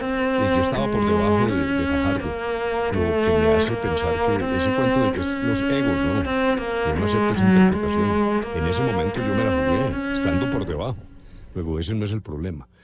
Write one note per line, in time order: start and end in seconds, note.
0.00 0.73 C4
0.76 1.48 G#3
1.48 2.20 C#4
2.20 2.93 A#3
2.93 3.67 A3
3.68 4.40 A#3
4.40 5.13 C4
5.16 6.25 C#4
6.25 6.57 C4
6.57 6.94 A#3
6.98 7.35 G#3
7.36 7.72 F#3
7.72 8.42 G#3
8.42 9.16 A#3
9.18 9.91 C4
9.91 10.64 C#4